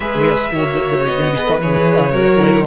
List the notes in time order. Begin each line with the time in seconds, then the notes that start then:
0.00 G#3 G#4 B4 E5
0.52 A#3 F#4 C#5
1.05 B3 D#5
1.33 G#4 B4
1.45 A4
1.58 E3 G#4 C#5
2.11 F#3 F#4 A#4
2.38 E4